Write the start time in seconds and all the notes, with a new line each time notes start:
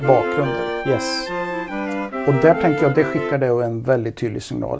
0.00 D4 F4 A4 F5
0.22 C4
0.42 A#3 D5 G5
0.83 C4 E4 C5
1.25 F3 F4 A5
1.49 E4
1.66 G3 D4 B4 G5
1.87 F5
2.10 C4 G4 E5
2.31 A#3
2.50 A3 A4 F5
2.73 B3 D4
2.92 C4 E4 G4 E5
3.13 F4 A4